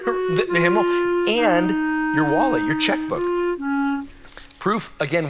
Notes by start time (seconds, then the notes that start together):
0.00 F#4
0.46 F4
1.34 D#4
3.13 F4
3.57 C#4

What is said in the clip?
the, the hymnal, and your wallet, your checkbook. Proof, again,